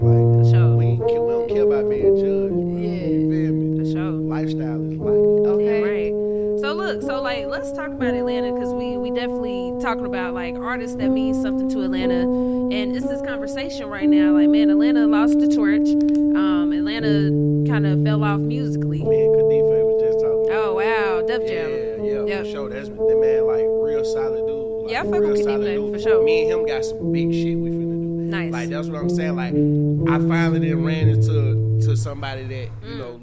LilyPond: \new Staff \with { instrumentName = "tuba" } { \time 4/4 \tempo 4 = 60 ais,4 ais8 gis8 g8 f8 dis4~ | dis4 gis2 cis'4 | b2. c'4 | b4 cis'4 d'2~ |
d'4 d2 a4~ | a2 gis4 a4~ | a4 gis4 a4 e4~ | e4 f8 d8 e4 a,4 | }